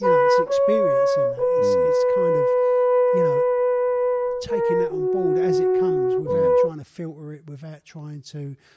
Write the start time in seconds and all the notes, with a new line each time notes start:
0.01 B4
0.46 C#5
1.37 B4
4.48 A#4
4.90 F#4
6.25 B4